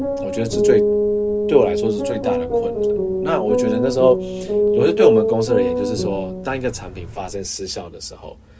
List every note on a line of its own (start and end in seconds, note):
0.00 0.50 C#4
0.51 1.98 G#3
1.98 2.22 C#4
2.23 2.48 B3
2.50 2.74 A#3
2.74 2.95 G#3
2.95 3.45 F#3
3.47 3.97 B3
3.99 4.47 F#3
4.47 4.97 G#3
4.97 5.46 A3
5.47 5.96 B3
5.97 6.46 F#3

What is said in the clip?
我觉得是最对我来说是最大的困难。那我觉得那时候，我觉得对我们公司而言，就是说，当一个产品发生失效的时候，